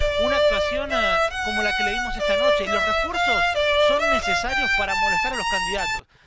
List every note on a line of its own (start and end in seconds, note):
0.00 0.87 D5
0.90 1.30 E5
1.30 2.19 F#5
2.19 2.63 D5
2.66 3.11 E5
3.13 3.54 F5
3.54 3.99 D5
3.99 4.21 E5
4.22 4.44 F5
4.48 4.88 G5
4.88 5.32 A5
5.32 5.77 A#5
5.78 5.99 A5